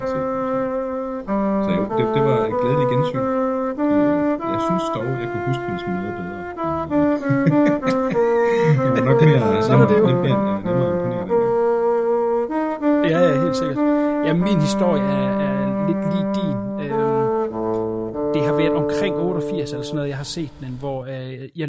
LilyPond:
\new Staff \with { instrumentName = "bassoon" } { \time 4/4 \tempo 4 = 96 c'2 g4 a4 | b4 c'4 d'4 e'4 | f'2~ f'8 e'8 d'8 cis'8 | d'8 c'8 ais4 c'8 ais8 a8 g8 |
f8 g8 f4 ais2 | dis'8 d'8 c'4 d'4 g4~ | g2. a4 | a,4 d2. | }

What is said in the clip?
har set den. Så, så jo, det, det var et glædeligt gensyn. Øh, Jeg synes dog, jeg kan huske den som noget bedre, men øh, det var nok mere, er det jo. nemmere, nem, nem, nemmere at imponere dengang. Ja, ja, helt sikkert. Ja, min historie er, er lidt lige din. Øhm, det har været omkring 88 eller sådan noget, jeg har set den, hvor øh, jeg